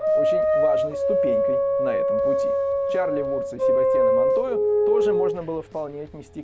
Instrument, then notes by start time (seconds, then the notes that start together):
horn
0.00 D#5
0.90 C#5
3.58 C5
4.47 G#4